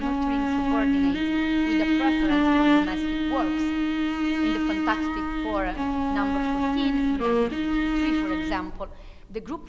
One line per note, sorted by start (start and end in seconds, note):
0.00 1.14 C#4
1.14 2.29 D#4
2.29 2.85 D4
2.85 5.74 D#4
5.76 7.19 C#4
7.19 7.48 A#3
7.51 8.66 D#4